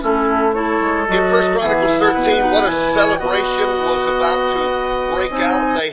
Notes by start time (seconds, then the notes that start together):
0.00 A3 C#4 E4 A4
0.53 E4 A4 C#5
0.80 G#3
1.07 F#3 F#4 D#5
1.60 E3 B3 G#4 E5
1.83 E4
2.00 A4 F#5
2.13 B2 B4
2.38 D#4
2.64 E3 E4 G#5
2.93 C#5
3.17 B3 F#4 D#5 F#5
5.29 C4 D#4 G#5